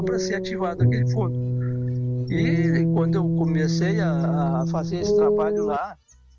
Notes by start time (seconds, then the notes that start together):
0.00 F#3
0.79 B2
2.31 E3
5.00 G#3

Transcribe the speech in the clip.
para ser ativado aquele fundo. E quando eu comecei a, a fazer esse trabalho lá,